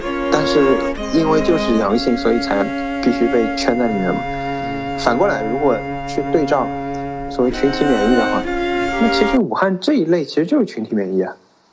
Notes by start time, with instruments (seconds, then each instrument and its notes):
0.00 cello A#3, viola C#4, violin F4 C#5
0.96 cello G#3, viola C4, violin G#4 D#5
1.88 viola C#4, cello C#4, violin F5
3.74 cello C#3
7.51 cello C4, viola D#4, violin F#5
8.44 cello C#4, viola F4, violin F5
8.90 viola G4, violin A#4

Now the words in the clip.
但是因为就是阳性，所以才必须被圈在里面嘛。嗯反过来，如果去对照所谓群体免疫的话，嗯那其实武汉这一类其实就是群体免疫啊，